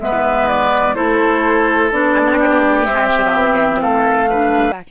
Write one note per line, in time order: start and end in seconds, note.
0.00 0.96 G#3
0.00 0.95 B3
0.00 0.95 B4
0.00 0.48 E5
0.48 0.94 D5
0.94 1.91 A3
0.94 1.90 E4
0.94 2.38 A4
0.94 1.90 C5
1.91 2.86 B3
1.91 2.86 D4
1.91 2.85 D5
2.38 3.81 G4
2.85 3.33 C4
2.85 4.29 C4
2.85 3.80 E5
3.34 3.81 B3
3.80 4.72 A3
3.80 4.29 A4
3.80 4.72 F5
4.29 4.72 D4
4.29 4.72 B4